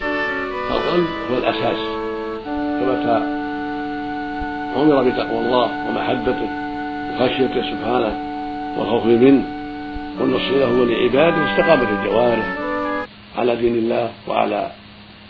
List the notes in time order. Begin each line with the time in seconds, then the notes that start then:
0.00 D4 F#4 A4 D5
0.25 C#4
0.49 B3 B4
0.73 A3
0.96 G#3 E4
1.41 A3 A4 C#5
2.42 D4 F#5
3.40 D3
10.14 F#3 D5
11.12 G3 G4 B4
12.09 F#3 A4
12.43 C#4
12.55 B3 D4 D5
12.83 G#4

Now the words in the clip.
فالقلب هو الأساس فمتى أمر بتقوى الله ومحبته وخشيته سبحانه والخوف منه والنصح له ولعباده استقامت الجوارح على دين الله وعلى